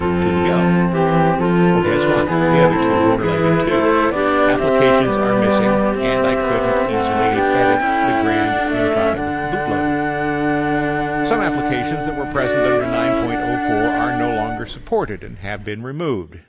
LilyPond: <<
  \new Staff \with { instrumentName = "flute" } { \time 4/4 \tempo 4 = 131 a'2 g'4 a'4 | b'4 gis'4 a'4 b'4 | c''4 d''4 e''4 d''4~ | d''4 e''2 fis''4 |
g''2 fis''4 e''4 | fis''1~ | fis''2. d''4 | e''4 fis''2. | }
  \new Staff \with { instrumentName = "clarinet" } { \time 4/4 f'2 g'4 f'4~ | f'4 e'2 gis'4 | a'4 g'2.~ | g'2. a'4 |
g'4 a'2.~ | a'1~ | a'1~ | a'1 | }
  \new Staff \with { instrumentName = "cello" } { \time 4/4 c'1 | d'4 b4 c'4 e'4~ | e'4 d'4 c'4 b4~ | b4 c'2. |
d'4 e'4. d'4 cis'8 | d'1~ | d'2. fis'4 | e'4 d'2. | }
  \new Staff \with { instrumentName = "cello" } { \time 4/4 f,4 f4 e4 f4 | d4 e4 a,4 e4 | a4 b4 c'4 g4~ | g4 c'4 b4 a4 |
b4 cis'4 d'4 a4 | d1~ | d2. d'4 | cis'4 d'2. | }
>>